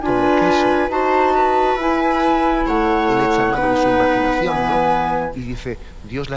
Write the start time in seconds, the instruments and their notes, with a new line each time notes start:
0.00 bassoon D4, clarinet F4, viola B4, flute G#5
0.88 bassoon D#4, clarinet F#4, viola C5, flute A5
1.34 viola B4
1.75 bassoon E4, clarinet E4, flute G#5
2.66 bassoon A3, viola C#5, flute F#5
3.53 bassoon B3, clarinet D#4, viola B4
4.42 bassoon E3, clarinet B3, flute G#5